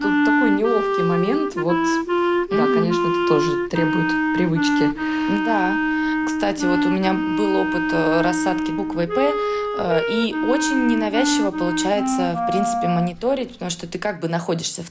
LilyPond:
\new Staff \with { instrumentName = "clarinet" } { \time 4/4 \tempo 4 = 146 d'4. g'2~ g'16 f'16 | e'4 f'4 g'4 f'4~ | f'4 dis'2 d'4 | dis'1 |
d'4 dis'2.~ | dis'2 gis'2 | ais'4 dis'2 d'4 | dis'4 c'4 ais2 | }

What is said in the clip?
Тут такой неловкий момент. Вот да, конечно, это тоже требует привычки. Да. Кстати, вот у меня был опыт э, рассадки буквой «П», э, и очень ненавязчиво получается, в принципе, мониторить, потому что ты как бы находишься в